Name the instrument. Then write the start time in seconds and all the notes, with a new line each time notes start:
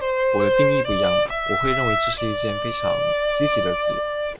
violin
0.00 C5
0.85 D5
1.28 E5
2.17 D5